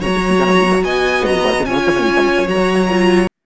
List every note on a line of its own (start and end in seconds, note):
0.00 0.83 F#3
0.00 1.66 F#4
0.00 0.82 C#5
0.00 0.83 A#5
0.83 1.65 B3
0.83 1.66 D#5
0.83 1.25 G#5
1.25 1.65 A#5
1.65 2.47 C#4
1.65 2.47 F4
1.65 3.27 C#5
1.65 2.47 G#5
2.47 3.27 F#3
2.47 2.88 F#4
2.47 3.27 A#5
2.89 3.27 F4